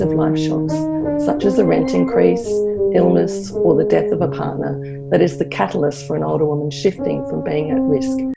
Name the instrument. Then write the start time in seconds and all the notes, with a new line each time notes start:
tuba
0.00 D#3
0.68 D#4
1.04 D4
1.41 C4
2.10 A#3
2.44 G#3
2.76 G3
3.53 G#3
4.18 C#3
6.98 C#4
7.68 C4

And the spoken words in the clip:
of life shocks, such as a rent increase, illness, or the death of a partner, that is the catalyst for an older woman shifting from being at risk